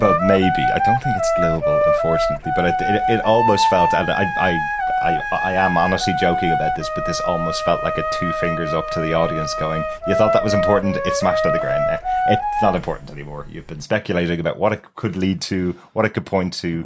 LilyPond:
\new Staff \with { instrumentName = "flute" } { \time 4/4 \tempo 4 = 150 d''8 e''8 fis''4 g''8 fis''8 e''4 | d''4 e''4 fis''2 | a''2 gis''2 | fis''4 gis''2 fis''4~ |
fis''4 dis''2.~ | dis''1~ | dis''4 e''4 dis''4 cis''4 | dis''4 e''4 fis''4 gis''4 | }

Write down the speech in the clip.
But maybe I don't think it's glueable, unfortunately. But it it, it almost felt, and I, I I I am honestly joking about this, but this almost felt like a two fingers up to the audience, going, "You thought that was important? It's smashed on the ground now. It's not important anymore. You've been speculating about what it could lead to, what it could point to.